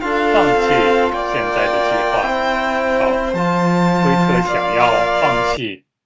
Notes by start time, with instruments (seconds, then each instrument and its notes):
0.00 cello D4, trombone F4, violin A4 F5
0.55 cello C4
1.12 cello A#3, violin D5 G5
2.22 cello C4, trombone E4, violin C5
3.33 cello F3, trombone F4, violin A5
4.44 cello A#3, violin D5 F5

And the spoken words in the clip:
放弃现在的计划。好，推特想要放弃